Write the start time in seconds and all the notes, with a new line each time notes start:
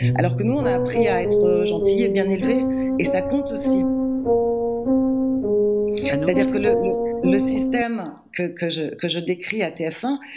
0.00 B2
0.61 B3
0.94 A#3
1.23 G#3
1.80 G3
2.41 C4
3.03 C#4
3.63 C4
4.25 A#3
4.85 C4
5.42 G#3
6.02 C#4
6.33 C4
6.64 A#3
7.22 C4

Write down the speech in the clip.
alors que nous, on a appris à être gentil et bien élevé, et ça compte aussi. C'est-à-dire que le, le, le système que, que, je, que je décris à TF1